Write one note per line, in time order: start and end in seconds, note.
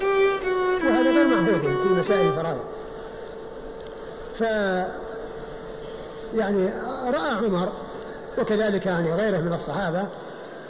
0.00 0.41 G4
0.43 0.80 F#4
0.80 1.62 E4
1.64 2.05 F#4
2.06 2.45 G4
2.45 9.85 A4